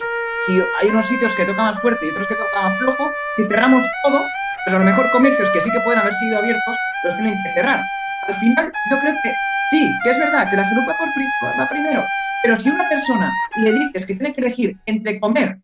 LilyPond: \new Staff \with { instrumentName = "trumpet" } { \time 4/4 \tempo 4 = 138 ais'2 c''2 | d''1 | e''4 fis''4 g''8 fis''8 e''4 | d''4 e''4 fis''2 |
g''1 | gis''4 g''2 f''4 | g''4 gis''2 g''4~ | g''4 gis''4 ais''4 gis''8 fis''8 | }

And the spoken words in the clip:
si hay unos sitios que tocan más fuerte y otros que tocan más flojo, si cerramos todo, pues a lo mejor comercios que sí que pueden haber sido abiertos, los tienen que cerrar. Al final, yo creo que sí, que es verdad que la salud va, por, va primero, pero si una persona le dices que tiene que elegir entre comer